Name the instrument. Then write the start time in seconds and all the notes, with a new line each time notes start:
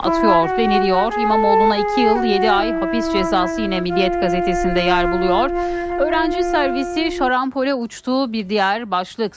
flute
0.04 E4
0.41 F#4
1.09 G#4
1.30 A4
1.73 G#4
2.15 F#4
2.57 E4
3.87 F4